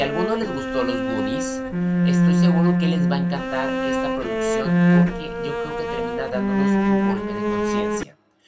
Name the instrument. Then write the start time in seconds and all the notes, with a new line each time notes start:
cello
0.00 A3
0.45 C4
1.71 F3
3.36 C4
4.23 A3
4.64 F3
5.09 A#3
6.32 G3
7.16 G#3